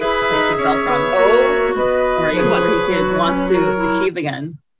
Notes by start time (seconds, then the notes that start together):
0.00 E4 G#4 B4 E5
0.30 D#4
0.57 C#4 C#5
0.86 B3
1.15 A#3 F#4
1.74 B3 B4 D#5
2.31 F3 G#4 C#5
2.88 F#3 F#4
3.23 C#4
3.47 F#4 A#4
3.75 E4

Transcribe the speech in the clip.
It's the place he fell from, oh where he, good one. where he could wants to achieve again,